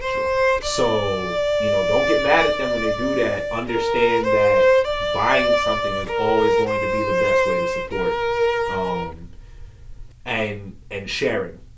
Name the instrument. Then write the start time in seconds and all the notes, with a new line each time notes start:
violin
0.00 C5
0.61 D5
3.67 A#4
4.24 C5
4.84 D5
6.07 A#4
6.66 C5
7.91 A#4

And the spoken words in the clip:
Sure. So, you know, don't get mad at them when they do that. Understand that buying something is always going to be the best way to support um and and sharing.